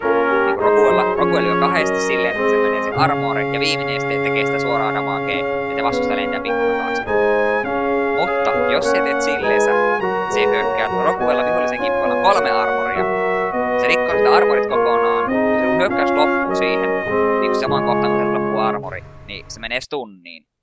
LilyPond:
<<
  \new Staff \with { instrumentName = "trumpet" } { \time 4/4 \tempo 4 = 102 ais'4 c''4 cis''4 dis''4~ | dis''4 f''2.~ | f''2. g''4 | gis''4 f''2 fis''4 |
gis''4 ais''2 gis''4~ | gis''4 fis''4 e''4 dis''4~ | dis''4 cis''4 dis''4 f''4 | dis''2 cis''2 | }
  \new Staff \with { instrumentName = "horn" } { \time 4/4 f'8 g'8 gis'2 ais'4 | gis'1~ | gis'2. ais'4 | c''4 gis'4 cis''2 |
b'4 ais'8 b'8 cis''8 ais'8 dis''4 | cis''2 ais'4 b'4~ | b'4 ais'4 gis'8 fis'8 f'4 | ais'4 gis'8 fis'8 f'2 | }
  \new Staff \with { instrumentName = "trombone" } { \time 4/4 cis'4 dis'4 cis'2 | c'4 cis'2.~ | cis'1 | dis'4 cis'4 gis'4 cis'4 |
dis'8 f'8 fis'2. | f'4 fis'2. | gis'4 f'4 dis'4 cis'4~ | cis'4 c'4 gis2 | }
  \new Staff \with { instrumentName = "tuba" } { \time 4/4 ais4 gis8 fis8 f4 fis4 | gis4 cis2.~ | cis4 cis'4 b4 ais4 | gis4 cis'4. b8 ais4 |
gis4 fis8 gis8 ais8 fis8 b4 | cis'8 b8 ais4 fis4 b4 | gis4 ais4 c'4 cis'4 | fis4 gis4 cis2 | }
>>